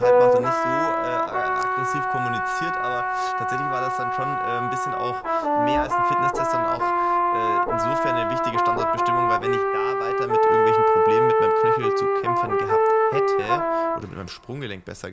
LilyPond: \new Staff \with { instrumentName = "trombone" } { \time 4/4 \tempo 4 = 137 b4 e'2 fis'4~ | fis'1~ | fis'1 | e'8 d'4 f'4 e'4 f'8~ |
f'4. e'2 f'8 | e'8 f'4 g'2 a'8~ | a'2. g'4 | f'8 g'8 a'4 g'8. f'16 e'4 | }